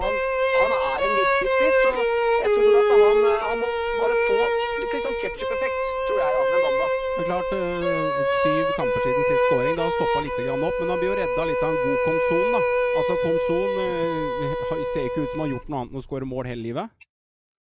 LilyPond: \new Staff \with { instrumentName = "violin" } { \time 4/4 \tempo 4 = 123 c''2 cis''4 c''4 | ais'4 gis'2 ais'4~ | ais'2. c''4~ | c''1 |
cis''2 b'2 | ais'4 b'2.~ | b'1~ | b'1 | }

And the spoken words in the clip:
Han, han er en giftig spiss. og jeg tror at han, eh, han må bare få litt sånn ketsjup-effekt, tror jeg, da, med Bamba. Men klart, øh, syv kamper siden sist scoring. Det har stoppa litt opp, men han blir jo redda litt av en god Komson, da. Altså, Komson øh, ser ikke ut som han har gjort noe annet enn å skåre mål hele livet.